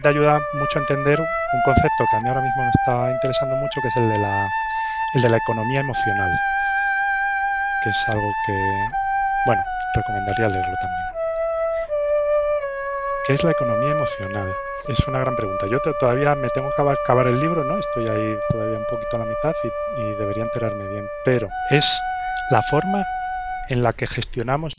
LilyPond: \new Staff \with { instrumentName = "flute" } { \time 4/4 \tempo 4 = 81 d''4. e''8 f''8 a''8 g''4 | e''4 a''2. | g''2. a''4 | g''4 fis''2 e''4 |
d''4 cis''4 d''4 cis''4 | d''1~ | d''1~ | d''4 fis''2. | }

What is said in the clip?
te ayuda mucho a entender un concepto que a mí ahora mismo me está interesando mucho, que es el de la, economía emocional, que es algo que, bueno, recomendaría leerlo también. ¿Qué es la economía emocional? Es una gran pregunta. Yo todavía me tengo que acabar el libro, ¿no? Estoy ahí todavía un poquito a la mitad y debería enterarme bien, pero es la forma en la que gestionamos